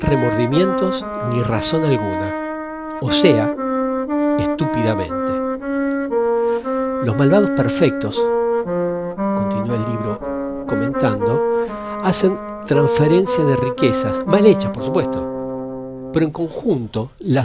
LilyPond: \new Staff \with { instrumentName = "bassoon" } { \time 4/4 \tempo 4 = 118 dis'4 c'4 gis4 dis'4~ | dis'2 d'4 c'4 | d'4 dis'4 c'4 cis'4 | ais4 c'4 cis'2 |
ais4 f4 g4 gis4 | cis4 cis'8 c'8 ais4 gis4~ | gis4 ais4 b4 c'4 | g4 c2. | }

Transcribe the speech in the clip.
remordimientos ni razón alguna, o sea, estúpidamente. Los malvados perfectos, continúa el libro comentando, hacen transferencia de riquezas, mal hechas, por supuesto, pero en conjunto la